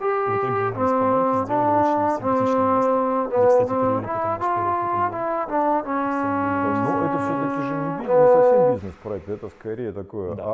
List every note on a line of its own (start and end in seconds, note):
0.00 0.73 G4
0.74 1.46 C4
1.46 2.20 D4
2.21 3.29 C4
3.29 3.66 B3
3.66 4.02 C4
4.03 4.39 E4
4.39 5.11 F4
5.11 5.47 E4
5.48 5.84 D4
5.84 8.04 C#4
8.04 8.77 B3